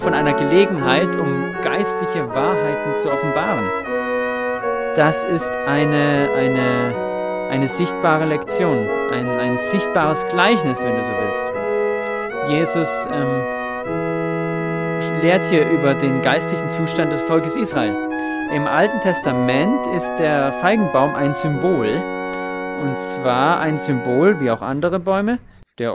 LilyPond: <<
  \new Staff \with { instrumentName = "trumpet" } { \time 4/4 \tempo 4 = 78 fis'4 cis''2 b'4 | e''4 dis''4 cis''4 dis''4 | e''4 fis''2 e''4 | dis''4 cis''4 dis''4 e''4 |
fis''8 e''8 dis''4 e''2~ | e''2. fis''8 gis''8 | a''4 b''4 gis''4. fis''8~ | fis''1 | }
  \new Staff \with { instrumentName = "horn" } { \time 4/4 cis'4 gis'4 a'4 gis'4~ | gis'8 ais'8 b'4 cis''4 b'4~ | b'2 ais'4 gis'4 | fis'8 gis'8 ais'4 b'2 |
cis''4 b'2.~ | b'1 | cis''4 dis''2 cis''4 | ais'1 | }
  \new Staff \with { instrumentName = "trombone" } { \time 4/4 a4 cis'4 fis'4 dis'4 | e'4 fis'2. | b8 cis'8 dis'4 cis'4 b8 cis'8 | dis'8 e'8 fis'2 gis'4 |
fis'2 gis'2~ | gis'2. fis'4 | e'4 fis'2 f'4 | cis'1 | }
  \new Staff \with { instrumentName = "tuba" } { \time 4/4 fis4 f4 fis4 gis4 | cis'4 b4 ais4 b8 ais8 | gis4 fis2 gis8 ais8 | b4 fis4 b8 ais8 gis4 |
ais4 b4 e2~ | e2 e'4 dis'4 | cis'4 b2 cis'4 | fis1 | }
>>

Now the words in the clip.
von einer Gelegenheit, um geistliche Wahrheiten zu offenbaren. Das ist eine, eine eine sichtbare Lektion, ein, ein sichtbares Gleichnis, wenn du so willst. Jesus ähm, lehrt hier über den geistlichen Zustand des Volkes Israel. Im Alten Testament ist der Feigenbaum ein Symbol, und zwar ein Symbol, wie auch andere Bäume, der